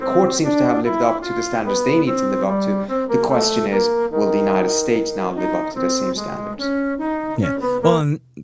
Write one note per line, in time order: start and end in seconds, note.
0.00 0.40 C4
0.43 0.84 D4
0.84 1.21 E4
1.21 1.62 F4
1.64 2.05 B3
2.05 2.46 C4
2.46 2.87 G3
2.87 3.08 C4
3.08 3.28 A#3
3.28 3.69 A3
3.70 4.10 A#3
4.10 5.33 D#3
5.36 5.74 D#4
5.74 6.15 C4
6.15 6.56 G#3
6.58 6.98 C#4
6.98 7.39 D#4
7.41 7.60 C#4
7.60 7.80 B3
7.82 8.01 A#3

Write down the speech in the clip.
court seems to have lived up to the standards they need to live up to. The question is, will the United States now live up to the same standards? Yeah. Well,